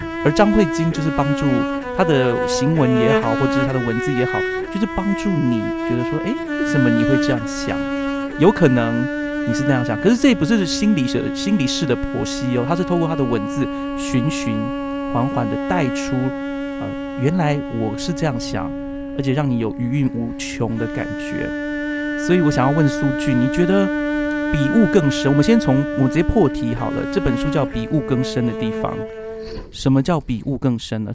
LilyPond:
\new Staff \with { instrumentName = "cello" } { \time 4/4 \tempo 4 = 65 e'4 cis'4 b4 a8 cis'8 | fis'4 e'2 d'4 | cis'4 d'2 cis'4~ | cis'1~ |
cis'1~ | cis'2~ cis'8 d'4.~ | d'1~ | d'4 cis'4 a2 | }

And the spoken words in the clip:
而张慧晶就是帮助他的行文也好，或者是他的文字也好，就是帮助你觉得说，哎，为什么你会这样想？有可能你是那样想，可是这也不是心理学、心理式的剖析哦，他是透过他的文字，循循缓缓的带出，呃，原来我是这样想，而且让你有余韵无穷的感觉。所以我想要问苏俊，你觉得笔物更深？我们先从我们直接破题好了，这本书叫《笔物更深的地方》。什么叫比物更深呢？